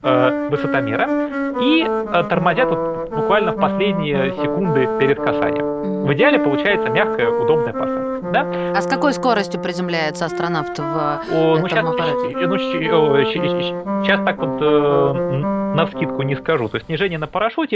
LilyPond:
\new Staff \with { instrumentName = "bassoon" } { \time 4/4 \tempo 4 = 117 d'4 cis'4 d'8 cis'8 b8 a8 | gis8 fis8 e4 a4 g4 | fis8 d8 a4 d2 | d'4 a4 ais4 c'4 |
f1 | f'4 e'4 f'4 b4 | c'4 a4 f4 g4 | c8 d8 e8 f8 g4 c4 | }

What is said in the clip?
э, высотомера и э, тормозят вот буквально в последние секунды перед касанием. Угу. В идеале получается мягкая, удобная посадка. Да? А с какой скоростью приземляется астронавт в О, этом ну, сейчас, аппарате? Ну, сейчас так вот э, на вскидку не скажу. То есть снижение на парашюте